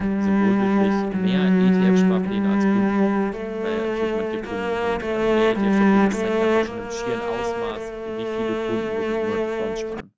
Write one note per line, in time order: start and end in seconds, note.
0.00 1.11 G3
1.13 2.24 F#3
2.26 3.32 G3
3.32 4.43 A3
4.44 5.00 A#3
5.01 5.55 A3
5.55 6.11 G3
6.12 6.66 A3
6.66 7.74 A#3
7.74 9.96 A3